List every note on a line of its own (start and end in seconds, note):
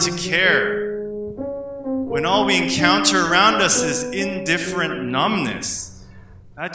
0.00 0.22 F3
0.22 0.43 F#3
0.43 1.36 G#3
1.37 1.83 C#4
1.83 2.06 C4
2.09 2.31 A#3
2.31 2.77 C4
2.77 3.23 D4
3.27 3.49 D#4
3.49 3.72 C#4
3.75 4.17 B3
4.17 4.64 C#4
4.64 5.57 F#3